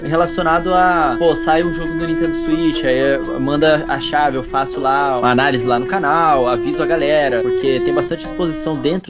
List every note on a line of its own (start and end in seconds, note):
0.00 4.47 E4
4.47 6.26 F#4
6.28 7.18 F4
7.21 7.64 F#4
7.64 8.09 F4
8.12 8.99 D#4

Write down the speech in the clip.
relacionado a, pô, sai um jogo do Nintendo Switch, aí manda a chave, eu faço lá uma análise lá no canal, aviso a galera, porque tem bastante exposição dentro